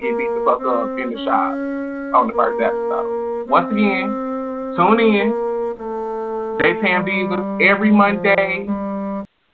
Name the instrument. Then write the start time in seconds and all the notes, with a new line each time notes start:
bassoon
0.00 A#3
0.57 C4
1.12 C#4
2.32 A#3
3.46 C4
5.17 A#3
5.77 A3
6.90 G3
8.05 F3
8.66 G3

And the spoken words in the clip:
get beat the fuck up in the shop on the first episode. Once again, tune in. Daytime Divas every Monday